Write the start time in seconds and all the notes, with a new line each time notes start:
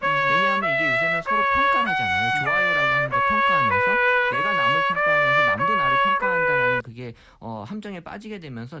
0.01 C#5
0.61 E5
1.26 C#5
1.86 F#5
2.45 D5
3.11 C#5
3.70 B4
4.32 C#5
4.95 D5
5.58 C#5
6.20 B4